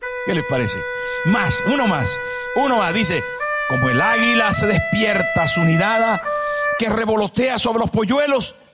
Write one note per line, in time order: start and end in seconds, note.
0.02 3.40 B4
3.40 4.52 D5
4.52 6.22 E5
6.24 6.79 D5